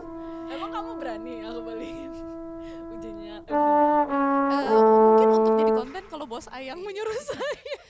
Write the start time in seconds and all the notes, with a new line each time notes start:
0.00 E4
3.49 D4
4.07 C#4
4.67 A3